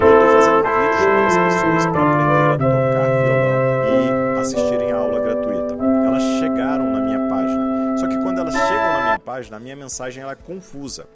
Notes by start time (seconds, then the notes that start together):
0.00 A3 C4 E4 A4
0.61 E4 A4 C5
0.98 G3
1.27 F3
1.62 E3
1.93 D3 F4 D5
2.27 B4
2.57 C3 G4 C5 E5
3.89 C4
4.51 B3 D5 G5
5.79 C4 E5
8.53 C#4 E4 A5